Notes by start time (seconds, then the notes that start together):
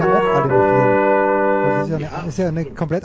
0.00 F#3 F#4 A#4 C#5
0.25 E4
0.49 G3 D4 B4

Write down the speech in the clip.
ja auch alle noch jung. Also es ist ja, ja. ist ja eine komplett